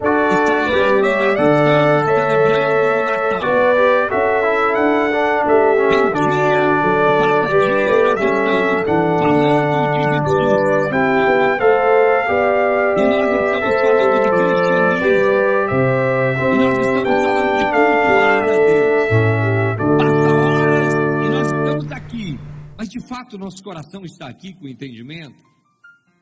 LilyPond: <<
  \new Staff \with { instrumentName = "trumpet" } { \time 4/4 \tempo 4 = 88 d''4. e''8 fis''4 e''4~ | e''4 d''4 e''4 fis''4 | e''4 d''2. | e''4 fis''2 d''4 |
g''4 f''2 e''4~ | e''4 d''2 e''4~ | e''4 g''4 f''4 e''4~ | e''4 d''2. | }
  \new Staff \with { instrumentName = "horn" } { \time 4/4 a'4 b'8 cis''8 d''4 cis''4~ | cis''4 b'4 a'2 | g'4 fis'4 a'4 b'4 | a'2. b'4 |
g'4 c''4 d''2 | c''2 b'4 c''4 | g'2 a'2~ | a'8 g'8 fis'2. | }
  \new Staff \with { instrumentName = "trombone" } { \time 4/4 fis'4 g'4 a'2~ | a'4 fis'8 g'8 fis'8 e'4 d'8~ | d'8 cis'8 d'2 g'4 | cis'4 d'2. |
e'4 a'4 g'2 | a'2 g'2 | c'4 d'2. | cis'4 a2. | }
  \new Staff \with { instrumentName = "tuba" } { \time 4/4 d'4 g4 d4 a4~ | a4 b4 cis'4 d'4 | a4 d4 fis4 g8 a8 | g8 fis8 e8 d4. g4 |
c'8 b8 a4 b4 c'8 b8 | a8 g8 f4 g4 c4 | c'4 b4 a8 g8 a4 | a,4 d2. | }
>>